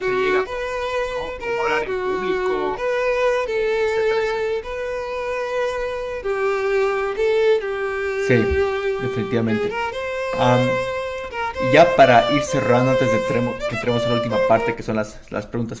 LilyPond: \new Staff \with { instrumentName = "violin" } { \time 4/4 \tempo 4 = 130 fis'4 b'2 ais'4 | fis'2 b'4. a'8~ | a'2 b'2~ | b'4. g'2 a'8~ |
a'8 g'2.~ g'8~ | g'8 gis'8 ais'8 c''2~ c''8~ | c''8 ais'8 c''4 d''4 c''4~ | c''4. d''16 e''16 d''4 c''8 ais'8 | }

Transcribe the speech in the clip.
se llega a todo, ¿no? Como hablar en público, etcétera, etcétera. Sí, definitivamente. y ya para ir cerrando, antes de que entremos a la última parte, que son las, preguntas